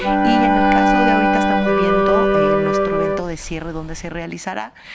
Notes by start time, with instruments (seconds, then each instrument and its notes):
0.00 bassoon G3, clarinet D4, oboe B4, flute G5
1.63 clarinet G4, flute D5